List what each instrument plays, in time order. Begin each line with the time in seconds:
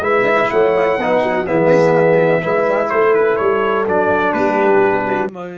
0.00 tuba G#3, trombone E4, horn B4, trumpet E5
0.50 tuba A3, horn C#5, trumpet F#5
0.97 tuba B3, trombone D#4, horn B4
1.22 horn F#4
1.46 tuba E3, trombone B3, horn G#4, trumpet E5
2.40 tuba G#3, trombone E4, horn B4
2.89 tuba A3, horn A4, trumpet C5
3.13 trumpet B4
3.36 tuba G3, trumpet C#5
3.87 tuba F#3, trombone D4, trumpet D5
4.32 tuba G3, horn G4, trumpet B4
5.05 horn F#4